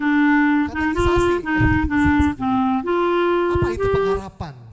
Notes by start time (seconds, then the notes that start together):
0.00 D4
0.72 D#4
0.94 F4
1.42 D#4
1.87 D4
2.38 C4
2.83 F4
3.76 G4